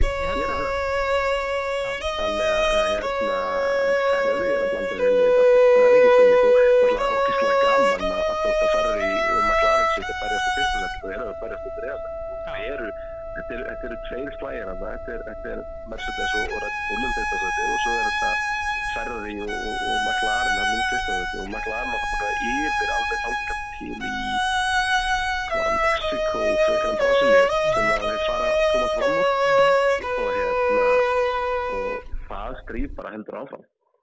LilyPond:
\new Staff \with { instrumentName = "violin" } { \time 4/4 \tempo 4 = 60 cis''2 dis''4 cis''4~ | cis''4 b'2 cis''4 | dis''4 e''4 fis''4 e''4~ | e''1 |
fis''8 gis''2. fis''8~ | fis''4. gis''2~ gis''8 | fis''4. e''8 dis''4 cis''8 dis''16 e''16 | dis''4 cis''4 b'2 | }